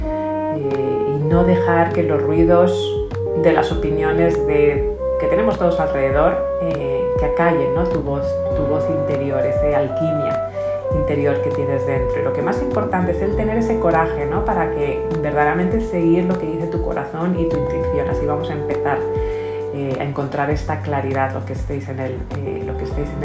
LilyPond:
\new Staff \with { instrumentName = "horn" } { \time 4/4 \tempo 4 = 97 dis'4 gis'4 ais'4 gis'4~ | gis'4 ais'4 gis'2 | c''4 cis''2 b'4~ | b'4 cis''2 d''4 |
e''4 d''8 c''8 b'2~ | b'4 a'2.~ | a'1 | b'2 a'2 | }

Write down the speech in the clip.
Eh, y no dejar que los ruidos de las opiniones de, que tenemos todos alrededor eh, que acallen ¿no? tu, voz, tu voz interior, esa alquimia interior que tienes dentro. Y lo que más importante es el tener ese coraje, ¿no? Para que verdaderamente seguir lo que dice tu corazón y tu intuición. Así vamos a empezar eh, a encontrar esta claridad, lo que, estéis en el, eh, lo que estéis en